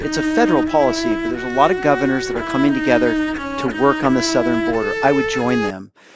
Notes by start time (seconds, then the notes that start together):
0.02 D#4
0.67 E4
1.34 F#4
2.39 E4
2.69 D#4
3.37 C#4
3.71 D#4
4.06 E4
4.74 A4
5.41 G#4